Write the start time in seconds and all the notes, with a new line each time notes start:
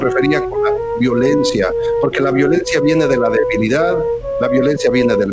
0.00 F#4
0.51 G#4
0.75 A#4
1.05 B4
1.60 A#4
2.11 F#4
2.62 B4
3.68 A#4
4.20 C#5
4.75 B4